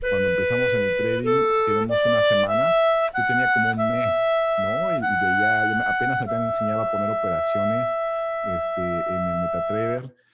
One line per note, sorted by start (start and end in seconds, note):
0.02 1.23 B4
1.23 1.86 A4
1.88 2.47 D5
2.47 3.10 E5
3.12 3.75 F#5
3.76 5.00 E5
5.00 6.25 F#5
6.25 9.99 E5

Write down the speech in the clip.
cuando empezamos en el trading, queremos una semana, yo tenía como un mes, ¿no? Y, veía, apenas me habían enseñado a poner operaciones este, en el MetaTrader,